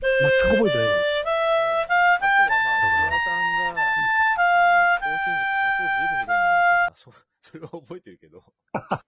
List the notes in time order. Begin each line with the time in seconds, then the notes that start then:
0.02 C5
0.64 D5
1.24 E5
1.88 F5
2.20 G5
2.48 A5
3.09 A#5
3.75 A5
4.36 F5
5.00 G5
6.27 F5